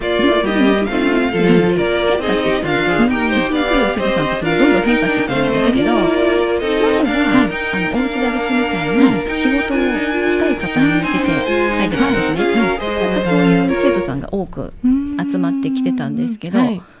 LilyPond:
<<
  \new Staff \with { instrumentName = "violin" } { \time 4/4 \tempo 4 = 136 d''4 dis''4 f''2 | d''4 dis''4 f''4 g''4 | f''4 dis''4 f''4 g''4 | f''8 dis''8 d''2 dis''4 |
f''4 g''4 f''2~ | f''4 g''4 gis''2 | g''4 gis''8 g''8 gis''4 fis''4 | f''4 dis''4 f''4 cis''4 | }
  \new Staff \with { instrumentName = "violin" } { \time 4/4 f'4 g'4 f'4 a'4 | ais'4 gis'8 g'8 f'4 ais'8 c''8 | d''4 c''4 ais'2 | c''4 ais'2 a'4 |
ais'1~ | ais'1~ | ais'4 c''2 ais'4 | gis'8 ais'8 c''2 ais'4 | }
  \new Staff \with { instrumentName = "viola" } { \time 4/4 ais2 c'4 f'4~ | f'4 dis'4 ais'8 gis'8 g'4~ | g'2 f'4 dis'8 d'8 | c'4 f'2 dis'4 |
d'4 dis'4 d'2~ | d'4 dis'4 f'8 dis'8 f'4 | dis'2 f'8 dis'8 cis'8 dis'8 | f'8 fis'8 gis'4 a'4 f'4 | }
  \new Staff \with { instrumentName = "cello" } { \time 4/4 ais8 a8 g4 a4 f4 | ais4 c'4 d'4 dis'4 | b4 c'4 d'4 dis'4 | a4 ais2 c'4 |
d'4 dis'4 ais2~ | ais4 dis'4 d'2 | dis'8 d'8 c'8 ais8 gis4 ais8 c'8 | cis'4 gis8 fis8 f4 ais4 | }
>>